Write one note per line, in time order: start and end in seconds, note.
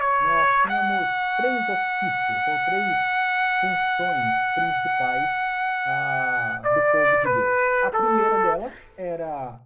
0.00 0.66 C#5
0.69 6.62 F#5
6.63 7.25 D5
7.25 7.91 B4
7.93 8.59 A4